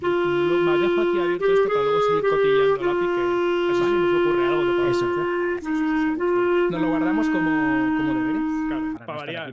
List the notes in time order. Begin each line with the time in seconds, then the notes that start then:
0.02 F4
1.40 G4
1.68 G#4
2.22 G4
2.79 F4
5.61 D#4
6.16 F4
6.72 D#4